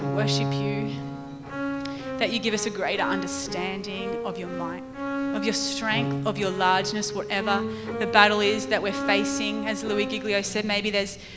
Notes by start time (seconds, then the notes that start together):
0.00 C#3
1.49 C#4
1.99 C4
2.46 G#3
2.96 C#4
3.46 G#3
3.95 A#3
4.44 C4
4.93 C#4
5.91 C#3
6.39 G#3
7.38 A3
7.90 A#3
8.38 C4
8.87 C#4
9.87 C4